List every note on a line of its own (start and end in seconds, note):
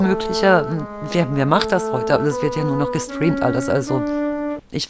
0.02 0.75 A3
0.75 1.52 G#3
1.52 2.28 A3
2.28 3.05 B3
3.07 3.84 C#4
3.86 4.59 D4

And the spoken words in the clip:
Mögliche. Wer, wer macht das heute? Das wird ja nur noch gestreamt alles. Also ich